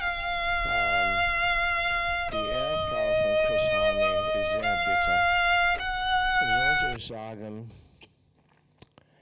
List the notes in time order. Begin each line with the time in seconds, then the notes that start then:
0.00 F5
2.31 D#5
4.62 F5
5.78 F#5